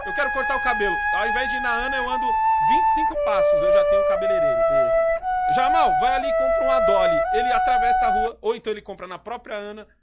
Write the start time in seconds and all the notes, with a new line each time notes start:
0.00 G#5
2.09 A5
3.13 D5
4.15 E5
5.20 F#5
6.22 E5
7.24 F#5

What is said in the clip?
Eu quero cortar o cabelo. Ao invés de ir na Ana, eu ando 25 passos. Eu já tenho um cabeleireiro. Isso. Jamal, vai ali e compra uma Dolly. Ele atravessa a rua, ou então ele compra na própria Ana,